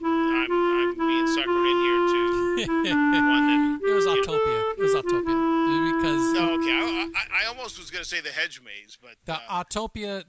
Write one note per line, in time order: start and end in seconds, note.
0.00 0.46 E4
0.46 0.94 F4
0.95 1.43 E4
1.44 2.63 F4
2.63 2.86 E4
2.86 3.80 D4
3.80 4.27 G4
4.28 4.76 A4
4.77 5.01 G4
5.03 5.23 F4
5.23 7.13 E4